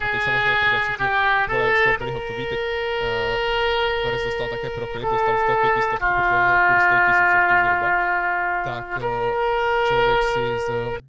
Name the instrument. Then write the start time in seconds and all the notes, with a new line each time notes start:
oboe
0.00 G#4
0.98 G4
1.48 A4
2.00 A#4
5.02 A4
6.00 F4
9.01 A#4